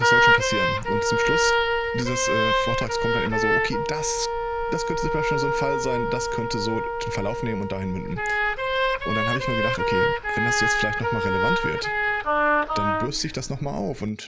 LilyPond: \new Staff \with { instrumentName = "oboe" } { \time 4/4 \tempo 4 = 147 ais'4 c''4 ais'2~ | ais'4 c''2 ais'4 | a'4 ais'2.~ | ais'1~ |
ais'1 | gis'4 c''4 cis''4 c''4 | ais'4 gis'2 ais'4~ | ais'4 gis'4 d'4 dis'4 | }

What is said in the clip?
was soll schon passieren? Und zum Schluss dieses äh, Vortrags kommt dann immer so, okay, das, das könnte zum Beispiel so ein Fall sein, das könnte so den Verlauf nehmen und dahin münden. Und dann habe ich mir gedacht, okay, wenn das jetzt vielleicht nochmal relevant wird, dann bürste ich das nochmal auf und